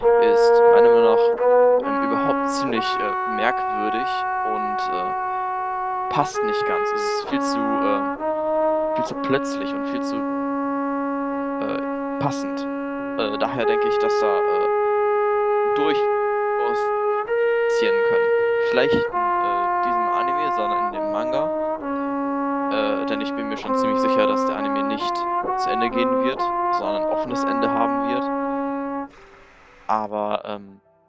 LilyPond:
\new Staff \with { instrumentName = "trombone" } { \time 4/4 \tempo 4 = 66 ais4. b8 cis'4 fis'4~ | fis'2. gis'4 | cis'4 dis'4 cis'2~ | cis'2. gis'4~ |
gis'2. ais'4~ | ais'4 f'2 dis'4 | cis'2 c'4 cis'8 f'8 | fis'8 c'8 f'8 dis'8 cis'2 | }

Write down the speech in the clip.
ist meiner Meinung nach ähm, überhaupt ziemlich äh, merkwürdig und äh, passt nicht ganz. Es ist viel zu, äh, viel zu plötzlich und viel zu äh, passend. Äh, daher denke ich, dass da durchaus passieren können. Vielleicht in diesem Anime, sondern in dem Manga. Denn ich bin mir schon ziemlich sicher, dass der Anime nicht zu Ende gehen wird, sondern ein offenes Ende haben wird. Aber ähm,